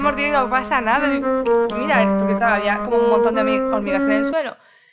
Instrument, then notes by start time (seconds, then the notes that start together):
bassoon
0.01 G#3
0.96 C#4
1.21 C4
1.44 A#3
1.69 G#3
1.92 G3
2.41 G#3
2.89 A#3
3.32 C4
3.85 C#4